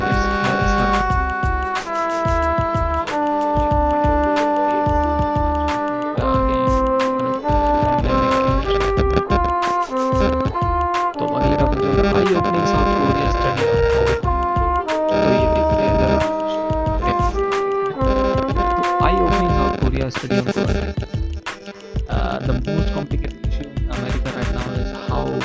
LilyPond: \new Staff \with { instrumentName = "trombone" } { \time 4/4 \tempo 4 = 97 fis'2. e'4~ | e'4 d'2.~ | d'2 c'2 | d'4 c'4 g'4 f'4 |
c'4 f'4 d'4 g'4 | f'2 ais'4 f'4 | dis'2.~ dis'8 f'8 | g'4 c'4 f'2 | }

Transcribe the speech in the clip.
its service. तो अगले टॉपिक जो eye opening South Korea study on covid तो ये देखते हैं जरा eye-opening South Korea study of uh,